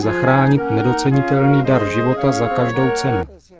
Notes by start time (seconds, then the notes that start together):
0.00 F3 F4 G#4 G#5
0.31 D#4
0.54 A#3 C#4 A#4 F#5
0.83 D#4
1.10 C#4 F4 G#4 F5
1.36 F#4 A#4
1.63 G#3 G#4 C5 D#5
2.16 C#4 C#5 F5
2.48 C4
2.72 A#3 A#4 F#5